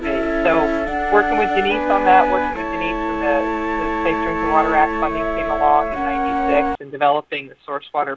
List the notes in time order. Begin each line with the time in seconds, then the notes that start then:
0.00 C#4 E4 A4 E5
0.85 D4 F#5
1.70 B3 B4 G#5
2.53 A3 E4 C#5 A5
5.10 E5
5.94 A#3 C#4 F#5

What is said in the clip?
be. So working with Denise on that, working with Denise when the the Safe Drinking Water Act funding came along in '96 and developing the source water